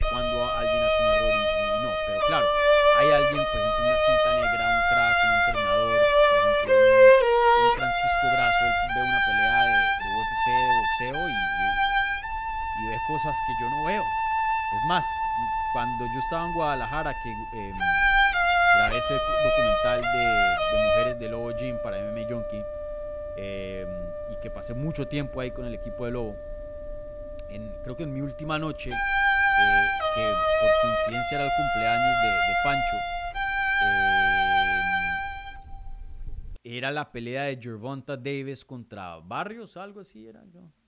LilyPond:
\new Staff \with { instrumentName = "violin" } { \time 4/4 \tempo 4 = 54 dis''2 d''4 dis''4 | f''4 d''4 c''8 ais'8 f''4 | g''4 a''4 g''4 a''4~ | a''1 |
g''8 f''8 dis''4 f''8 dis''8 d''4~ | d''1~ | d''2 g''4 dis''4 | f''2 g''2 | }